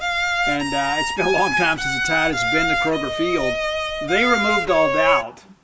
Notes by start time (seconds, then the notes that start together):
0.00 F5
0.59 A#5
1.17 G#5
1.77 F#5
2.32 F5
2.92 D#5
4.08 F5
4.68 C#5